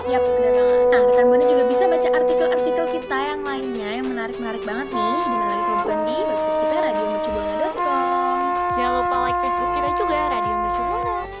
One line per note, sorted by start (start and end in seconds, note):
0.00 3.04 B3
3.04 4.91 G4
4.91 5.85 F4
5.87 7.75 D#4
7.76 11.25 F4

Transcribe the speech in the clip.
Yap, bener banget Nah, rekan Buana juga bisa baca artikel-artikel kita yang lainnya yang menarik-menarik banget nih Di mana lagi kalau bukan di website kita radiomercubuana.com Jangan lupa like Facebook kita juga Radio Mercu Buana.